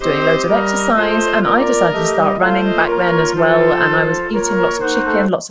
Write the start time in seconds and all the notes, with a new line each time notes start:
0.00 C4 G4 C5 D#5
0.47 G3 A#4
0.95 A3 F4 C5
1.43 A#3 A#4 D5
1.92 A3 G4 D#5
2.17 G3
2.38 A3 F4 C5 F5
2.63 D#5
2.85 A#3 A#4 C#5
3.34 F3 A4 C5
4.31 A#3 A#4 C#5
4.78 D#4 F#4 C5
5.04 A3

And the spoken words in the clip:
doing loads of exercise and I decided to start running back then as well. And I was eating lots of chicken, lots